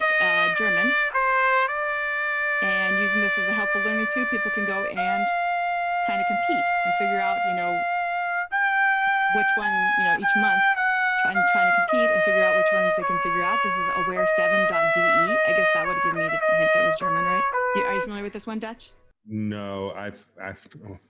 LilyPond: \new Staff \with { instrumentName = "trumpet" } { \time 4/4 \tempo 4 = 106 dis''4 d''4 c''4 d''4~ | d''1~ | d''8. f''2.~ f''16~ | f''2. g''4~ |
g''4 gis''4 g''4 fis''4 | f''4 dis''2 cis''4~ | cis''4 dis''4 e''4 dis''4 | cis''8 dis''16 e''16 dis''4 cis''4 b'4 | }